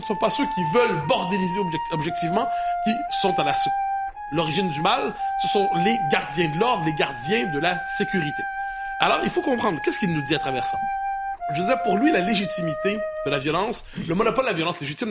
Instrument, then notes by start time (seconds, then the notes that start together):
flute
0.00 A5
1.03 A#5
2.06 F5
3.07 G5
4.13 G#5
5.17 G5
6.21 G#5
7.23 G5
9.28 G#5
10.34 G5
11.39 F5
12.40 D#5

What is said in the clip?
sont pas ceux qui veulent bordéliser objectivement, qui sont à l'origine du mal, ce sont les gardiens de l'ordre, les gardiens de la sécurité. Alors, il faut comprendre, qu'est-ce qu'il nous dit à travers ça? Je disais, pour lui, la légitimité de la violence, le monopole de la violence légitime